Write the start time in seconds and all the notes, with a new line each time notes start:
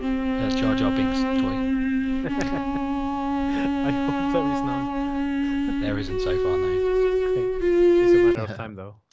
0.00 C4
2.28 C#4
6.09 F#4
7.61 F4